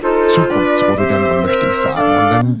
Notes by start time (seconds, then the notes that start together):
0.00 D#4 F4 A4 C5
0.49 D4 B4 D5
0.96 C4 G4 C5 E5
1.44 A#4 C5 E5
1.94 D4 A4 D5 F5